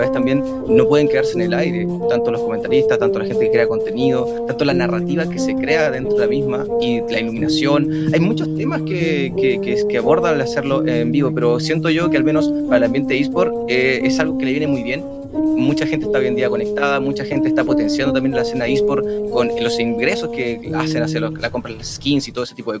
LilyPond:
\new Staff \with { instrumentName = "tuba" } { \time 4/4 \tempo 4 = 90 c'4 a4 f4 ais4 | a8 g8 a4 ais4 f4 | c'8 ais8 gis4 ais4 dis4~ | dis4. f8 g8 gis8 ais4 |
dis2 dis'8 d'8 c'4 | ais4 c'4 cis'4 dis'4 | gis2 dis'8 d'8 c'8 ais8 | gis4 ais2 dis4 | }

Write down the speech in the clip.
vez también no pueden quedarse en el aire, tanto los comentaristas, tanto la gente que crea contenido, tanto la narrativa que se crea dentro de la misma y la iluminación. Hay muchos temas que, que, que, abordan al hacerlo en vivo, pero siento yo que al menos para el ambiente eSport eh, es algo que le viene muy bien mucha gente está hoy en día conectada, mucha gente está potenciando también la escena eSport con los ingresos que hacen hacia la compra de skins y todo ese tipo de